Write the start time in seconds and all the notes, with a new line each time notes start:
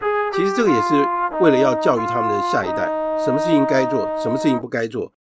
0.01 G#4
0.32 G4
0.66 F4
1.31 D#4
1.96 F4
2.65 D#4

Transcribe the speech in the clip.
其实这个也是为了要教育他们的下一代，什么事情该做，什么事情不该做，